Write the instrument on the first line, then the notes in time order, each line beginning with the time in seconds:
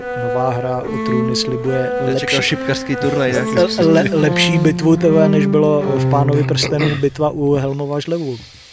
double bass
0.00 B3
0.86 A3
1.66 B3
2.50 C4
2.91 B3
3.36 A3
3.77 G3
4.19 F3
5.03 G3
5.84 C3